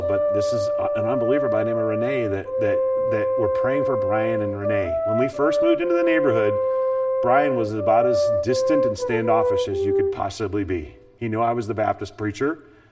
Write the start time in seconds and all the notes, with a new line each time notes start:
0.00 D5
2.43 C5
4.61 D5
4.84 E5
5.32 D5
5.80 C5
7.77 D5
8.47 C5
8.98 B4
9.09 A4
9.21 B4
9.70 G4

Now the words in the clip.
But this is an unbeliever by the name of Renee that, that, that we're praying for Brian and Renee. When we first moved into the neighborhood, Brian was about as distant and standoffish as you could possibly be. He knew I was the Baptist preacher,